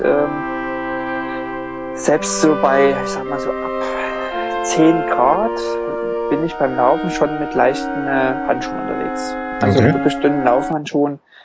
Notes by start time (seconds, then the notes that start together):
0.00 C3 E4 G4 C5
2.14 G3 G4 B4 D5
3.22 C4 C5 D#5
4.30 A3 F4 F5
5.37 A#3 A#4 D5
6.44 D#4 F#5
7.53 C#4
8.59 C4 G#4
9.62 C#4 F5
10.17 D#4 F#5